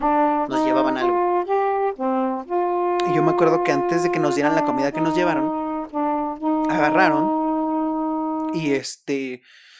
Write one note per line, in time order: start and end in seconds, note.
0.00 0.48 D4
0.49 0.97 D#4
0.97 1.44 F4
1.44 1.93 G4
1.96 2.45 C4
2.45 4.38 F4
4.38 4.87 D4
4.89 5.87 D#4
5.90 6.38 D4
6.38 8.80 D#4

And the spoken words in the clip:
güey. Nos llevaban algo. Y yo me acuerdo que antes de que nos dieran la comida que nos llevaron, agarraron y este